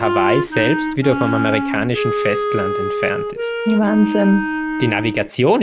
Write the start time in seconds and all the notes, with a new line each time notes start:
0.00 F4
0.48 D#4
0.99 C#4
1.91 G#4
3.35 A#4
3.81 D#4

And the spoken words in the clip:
Hawaii selbst wieder vom amerikanischen Festland entfernt ist. Wahnsinn. Die Navigation